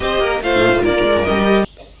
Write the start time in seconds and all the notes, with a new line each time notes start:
0.00 C4 G4 C5 D#5
0.19 A#3 A#4
0.41 A3 F4 C5 F5
0.81 A#3 A#4 D5
1.02 G#3
1.24 G3 G4 D#5